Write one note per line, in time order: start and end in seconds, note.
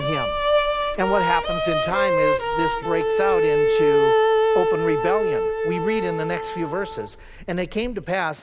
0.00 0.94 D5
0.99 1.44 A#4
1.44 1.91 D#5
1.93 2.39 C5
2.39 2.82 A#4
2.82 7.07 A4